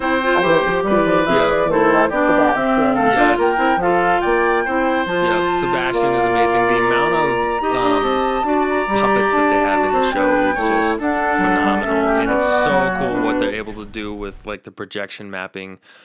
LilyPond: <<
  \new Staff \with { instrumentName = "flute" } { \time 4/4 \tempo 4 = 142 g''2 d''4 e''8 d''8 | c''4 d''4 e''4 f''4 | g''4 f''4 g''2 | a''2 f''2 |
ais''2. a''4~ | a''8 ais''4. a''2 | g''2 fis''2 | e''4 d''4 cis''4 b'4 | }
  \new Staff \with { instrumentName = "oboe" } { \time 4/4 c''2 b'2 | a'4 g'2 a'4 | ais'4 a'4 d''4 c''4~ | c''2 d''2~ |
d''2 dis''2 | d''2.~ d''8 c''8 | b'4 cis''4 a'2~ | a'8 g'8 fis'2. | }
  \new Staff \with { instrumentName = "clarinet" } { \time 4/4 e'8 f'8 g'2 gis'4 | e'4 d'4 c'4. f'8~ | f'8 e'8 f'2 e'4 | f'1~ |
f'2 g'2 | fis'4 g'2 fis'4 | d'4 e'4 d'2 | cis'4. b4 ais8 d'4 | }
  \new Staff \with { instrumentName = "bassoon" } { \time 4/4 c'4 e8 f8 g8 f8 e4 | a4 b4 c'4 a8 d'8 | ais8 c'8 f4 ais4 c'4 | f2 ais2~ |
ais2 dis'8 d'8 c'4 | d'4 g4 d'4. c'8 | b4 a4 d'4 fis8 g8 | a4 b4 fis4 b,4 | }
>>